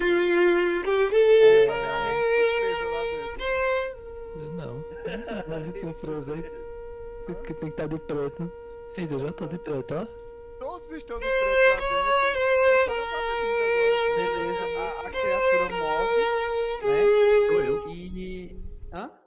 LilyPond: \new Staff \with { instrumentName = "violin" } { \time 4/4 \tempo 4 = 107 f'4. g'8 a'4 ais'4~ | ais'2 c''4 ais'4~ | ais'1~ | ais'1~ |
ais'1 | c''4 cis''4 c''4 ais'4~ | ais'2. c''4 | ais'2 gis'2 | }